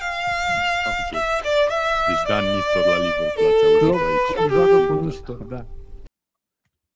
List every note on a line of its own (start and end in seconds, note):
0.00 1.12 F5
1.13 1.41 E5
1.43 1.69 D5
1.69 2.25 E5
2.25 3.36 D5
3.36 3.92 A4
3.92 4.34 B4
4.36 4.49 A4
4.49 5.05 G4